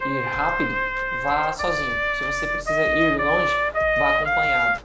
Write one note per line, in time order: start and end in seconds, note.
0.00 1.58 C5
1.58 2.64 D5
2.65 3.18 D#5
3.18 3.71 D5
3.73 4.25 D#5
4.25 4.78 F5